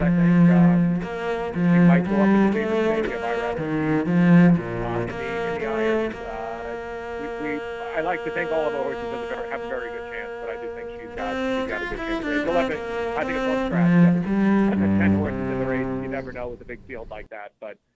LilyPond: \new Staff \with { instrumentName = "cello" } { \time 4/4 \tempo 4 = 118 f2 ais4 f4 | g4 a4 ais4 dis4 | f4 ais,4 ais4 a4 | ais1~ |
ais1~ | ais2 c'4 f'8 e'8 | d'8 c'8 ais4 c'4 f4 | g4 g,4 c2 | }